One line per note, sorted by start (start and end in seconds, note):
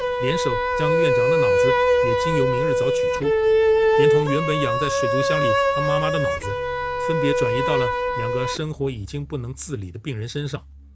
0.00 3.21 B4
3.22 4.26 A4
4.26 6.40 C#5
6.42 8.56 B4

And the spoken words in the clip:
联手将院长的脑子也经由明日早取出，连同原本养在水族箱里他妈妈的脑子，分别转移到了两个生活已经不能自理的病人身上。